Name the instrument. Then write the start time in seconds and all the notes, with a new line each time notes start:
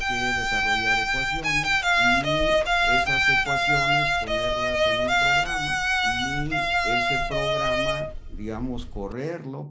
violin
0.00 G5
1.44 G#5
1.64 G5
1.82 F5
2.23 D#5
2.66 F5
3.05 G5
3.45 F5
4.27 D#5
5.08 F5
5.45 F#5
6.51 F5
7.30 D#5